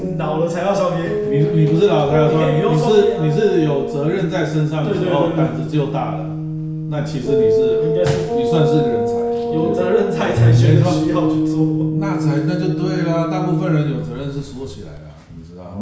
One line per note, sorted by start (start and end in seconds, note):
0.00 1.03 F#3
1.04 2.07 G#3
2.10 4.16 A#3
4.16 7.25 D#3
7.25 8.27 A3
8.27 10.34 A#3
10.35 10.86 A#2
10.86 13.97 D#3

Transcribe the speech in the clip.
老了才要创业？你你不是老了才要创业？你是你是有责任在身上的时候，胆子就大了。那其实你是应该是你算是个人才，有责任才才需要去做。那才那就对了，大部分人有责任是说起来的，你知道？